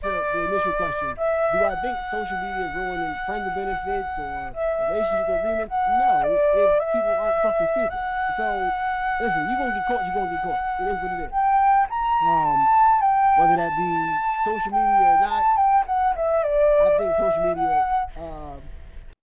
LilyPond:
\new Staff \with { instrumentName = "flute" } { \time 4/4 \tempo 4 = 106 d''2 e''4 fis''4~ | fis''1 | e''2 fis''4 d''4 | e''2 fis''2~ |
fis''1 | g''4 ais''4 a''4 g''4 | a''2 g''4 a''8 g''8 | fis''8 e''8 d''4 e''4 fis''4 | }